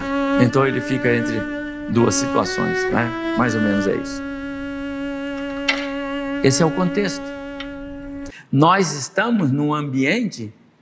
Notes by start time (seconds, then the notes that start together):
0.00 C#4
0.47 D4
1.96 C#4
2.43 F#4
2.94 E4
3.42 D4
3.90 C#4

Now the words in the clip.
Então ele fica entre duas situações, não é? Mais ou menos é isso. Esse é o contexto. Nós estamos num ambiente